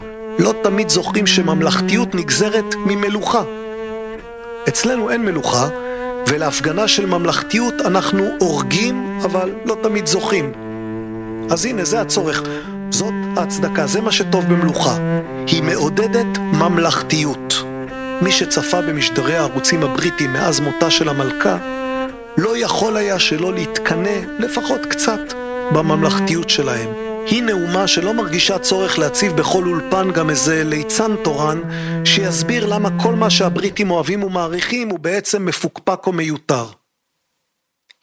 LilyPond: \new Staff \with { instrumentName = "cello" } { \time 4/4 \tempo 4 = 57 a4 fis4 gis4 a4 | ais4 b4 cis'4 d'4 | g4 a4 a,4 d4 | g4. f8 e8 c8 g4 |
c4 c'8 d'8 e'8 c'8 f'8 e'8 | d'8 c'8 ais4 a4 d'4 | b8 g8 a4 d'4 b4 | c'4 a4 e4 f4 | }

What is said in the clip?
לא תמיד זוכרים שממלכתיות נגזרת ממלוכה. אצלנו אין מלוכה, ולהפגנה של ממלכתיות אנחנו הורגים, אבל לא תמיד זוכים. אז הנה, זה הצורך, זאת ההצדקה, זה מה שטוב במלוכה. היא מעודדת ממלכתיות. מי שצפה במשדרי הערוצים הבריטים מאז מותה של המלכה, לא יכול היה שלא להתקנא לפחות קצת בממלכתיות שלהם. היא נאומה שלא מרגישה צורך להציב בכל אולפן גם איזה ליצן תורן שיסביר למה כל מה שהבריטים אוהבים ומעריכים הוא בעצם מפוקפק או מיותר.